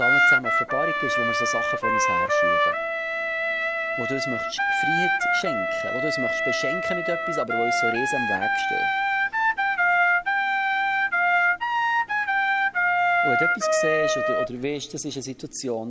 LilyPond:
\new Staff \with { instrumentName = "trumpet" } { \time 4/4 \tempo 4 = 132 f''4 e''8 d''2~ d''8 | c''4 d''4 e''2~ | e''2 g''4. f''8 | e''1~ |
e''8 f''4 gis''4 g''4.~ | g''8 a''8 g''8 f''4 g''4.~ | g''8 f''4 ais''4 gis''8 g''4 | f''2 dis''2 | }